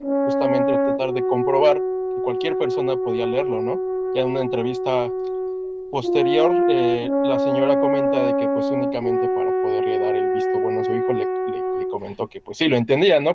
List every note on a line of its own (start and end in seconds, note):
0.00 1.00 C#4
1.00 6.00 F#4
6.02 7.01 F4
7.01 9.00 C#4
9.00 12.00 F#4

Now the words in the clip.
justamente tratar de comprobar que cualquier persona podía leerlo, ¿no? Ya en una entrevista posterior, eh, la señora comenta de que pues únicamente para poderle dar el visto bueno a su hijo le, comentó que pues sí lo entendía, ¿no?